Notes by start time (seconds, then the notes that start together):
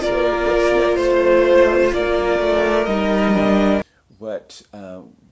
0.00 A#3 F4 A#4 D5
0.95 A3 C5
1.92 A#3 A#4 D5
2.39 A3
2.84 G3 D#4 D#5
3.34 D4